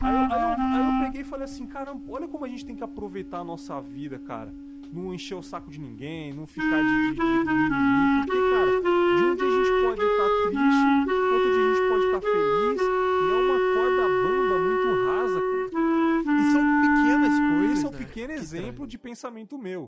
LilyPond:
\new Staff \with { instrumentName = "clarinet" } { \time 4/4 \tempo 4 = 107 c'8 ais8 c'4 cis'2~ | cis'1~ | cis'2.~ cis'8. dis'16~ | dis'8. e'8 dis'8 cis'4 fis'4 f'16~ |
f'8. fis'4 gis'4 cis'4 fis'16~ | fis'4.~ fis'16 gis'4 fis'4~ fis'16~ | fis'1 | e'4 d'2. | }